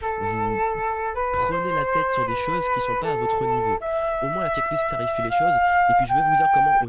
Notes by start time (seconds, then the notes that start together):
0.01 A4
1.15 B4
1.51 C5
2.27 B4
3.03 A4
3.80 E5
5.30 F5
6.08 G5